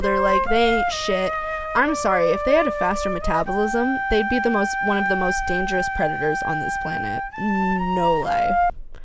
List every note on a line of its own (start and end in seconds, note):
0.01 0.46 C5
0.46 0.91 F5
0.91 1.82 D#5
1.84 3.20 D5
3.20 3.43 D#5
3.45 7.32 G5
7.32 7.77 A5
7.78 8.24 A#5
8.24 8.70 F5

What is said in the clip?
They're like they ain't shit." I'm sorry. If they had a faster metabolism, they'd be the most one of the most dangerous predators on this planet. No lie